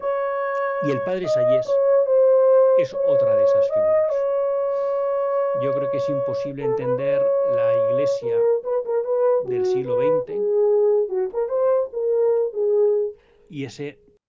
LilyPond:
\new Staff \with { instrumentName = "horn" } { \time 4/4 \tempo 4 = 146 cis''2. dis''4 | cis''4 c''2 cis''4~ | cis''4 dis''4 cis''2~ | cis''1 |
a'8 b'8 cis''2. | ais'4 b'8 ais'8 b'4 fis'4 | b'4 gis'2 fis'8 ais'8 | c''4 ais'4. gis'4. | }